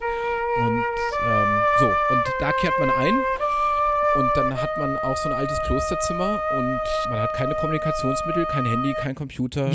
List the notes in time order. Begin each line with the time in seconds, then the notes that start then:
0.01 A#4
1.11 D5
2.24 C5
3.38 D5
4.53 D#5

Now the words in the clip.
Und ähm, so, und da kehrt man ein. Und dann hat man auch so ein altes Klosterzimmer und man hat keine Kommunikationsmittel, kein Handy, kein Computer.